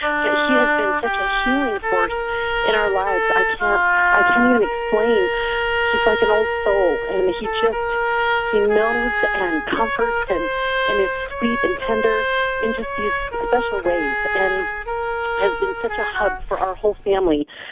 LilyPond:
\new Staff \with { instrumentName = "oboe" } { \time 4/4 \tempo 4 = 117 d'2 g'4. a'8 | ais'2 a'4 f'4~ | f'4 ais'2.~ | ais'2~ ais'8 a'8 ais'4~ |
ais'4 gis'2 cis''8 ais'8 | c''2 cis''4 c''4~ | c''4 cis''4 ais'4 gis'4~ | gis'4 ais'2 gis'8 fis'8 | }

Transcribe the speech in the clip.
but he has been such a healing force in our lives. I can't i can't even explain. He's like an old soul and he just he knows and comforts and and is sweet and tender in just these special ways and has been such a hub for our whole family.